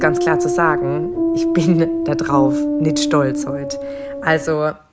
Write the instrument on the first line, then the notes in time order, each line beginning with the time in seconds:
tuba
0.00 F4
1.15 E4
2.29 D4
3.41 C#4